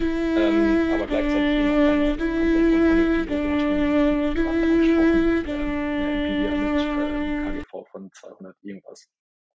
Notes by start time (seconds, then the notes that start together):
0.00 E4
1.09 D4
2.18 E4
3.28 D4
4.35 E4
5.45 D4